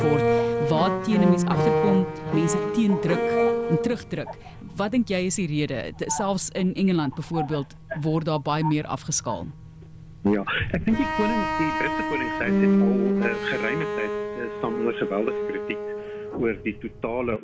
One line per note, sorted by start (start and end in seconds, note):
0.00 0.78 A#3
0.78 1.14 F#3
1.14 1.53 F3
1.54 2.32 D#3
2.32 3.10 G#3
3.12 3.89 A#3
3.89 10.91 D#3
10.91 12.43 D#4
12.43 13.20 G3
13.20 16.32 G#3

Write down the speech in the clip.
word waar teen 'n mens agterkom mense teendruk en terugdruk. Wat dink jy is die rede? Selfs in Engeland byvoorbeeld word daar baie meer afgeskaal Ja, ek dink die konings, die Britse koning sê dit al uh, geruime tyd uh, staan onder geweldige kritiek oor die totale